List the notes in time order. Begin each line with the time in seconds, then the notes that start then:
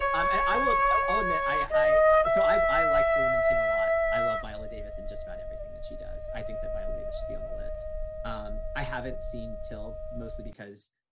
0.00 C#5
1.69 D#5
2.23 E5
4.42 D#5